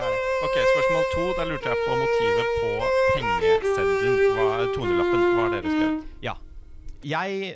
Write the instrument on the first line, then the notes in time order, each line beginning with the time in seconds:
violin
0.00 C5
1.60 A#4
2.79 C5
3.21 A#4
3.41 A4
3.61 G4
4.82 F4
5.62 D#4